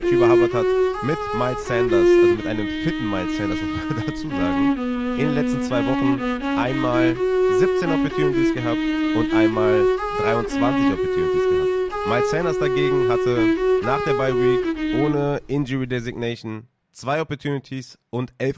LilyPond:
\new Staff \with { instrumentName = "viola" } { \time 4/4 \tempo 4 = 126 f'4 fis'4 gis'4. fis'8 | f'4 dis'2.~ | dis'4 cis'4 b2 | cis'4 b8 cis'8 dis'8 e'8 fis'4~ |
fis'8 cis'8 fis'8 e'8 dis'4. e'8 | fis'4 gis'4 cis'4 fis'4~ | fis'4 gis'4 fis'2 | e'8 fis'8 gis'4 fis'8. e'16 dis'4 | }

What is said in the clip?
Chuba Hubbard hat mit Miles Sanders, also mit einem fitten Miles Sanders, muss man dazu sagen, in den letzten zwei Wochen einmal 17 Opportunities gehabt und einmal 23 Opportunities gehabt. Miles Sanders dagegen hatte nach der Bye Week ohne Injury Designation zwei Opportunities und elf